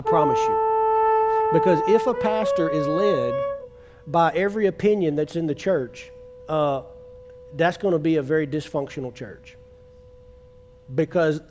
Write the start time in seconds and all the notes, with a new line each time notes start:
0.04 A4
2.12 B4
2.41 C#5
3.59 B4